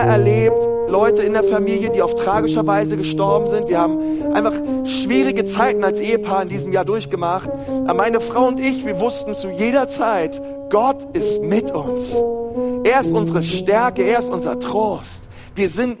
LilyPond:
\new Staff \with { instrumentName = "tuba" } { \time 4/4 \tempo 4 = 129 ais,4 ais4 gis4 g4 | ais4 dis2 ais4 | dis'4 d'4 c'4 g4 | gis2 cis2 |
cis'8 c'8 ais4 c'4 cis'4~ | cis'1 | gis4 cis'8 b8 ais4 b4 | e4 fis4 b2 | }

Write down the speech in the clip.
erlebt, Leute in der Familie, die auf tragischer Weise gestorben sind. Wir haben einfach schwierige Zeiten als Ehepaar in diesem Jahr durchgemacht. Aber meine Frau und ich, wir wussten zu jeder Zeit, Gott ist mit uns. Er ist unsere Stärke, er ist unser Trost. Wir sind